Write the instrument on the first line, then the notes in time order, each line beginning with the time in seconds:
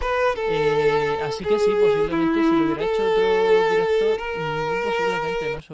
violin
0.01 B4
0.35 A4
1.43 G#4
2.11 E4
2.78 A4
4.18 A#4